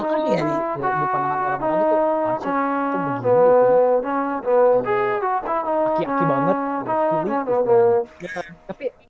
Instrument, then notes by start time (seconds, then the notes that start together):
trombone
0.00 D#4
0.39 E4
0.82 F#4
1.60 D#4
2.43 C#4
3.22 B3
4.02 C#4
4.43 B3
4.84 G#4
5.21 F#4
5.46 E4
5.64 D#4
6.04 C#4
6.86 D#4
7.26 C#4
7.45 B3
7.64 A#3